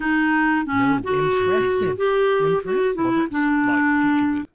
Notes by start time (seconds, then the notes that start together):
0.00 D#4
0.66 C#4
1.03 F#4
1.96 G4
2.63 F#4
2.94 E4
3.30 D4